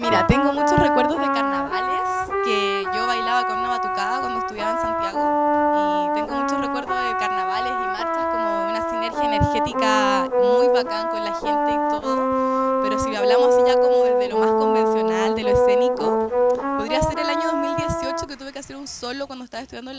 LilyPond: \new Staff \with { instrumentName = "trombone" } { \time 4/4 \tempo 4 = 105 e'8 cis'8 d'4 cis'4 fis'4 | g'4 fis'2. | e'4 d'2 cis'4 | fis'2 e'2 |
d'4 c'4 b4 e'4 | d'4 c'2 b4~ | b4 a2 b4 | a8 b8 cis'8 dis'8 e'2 | }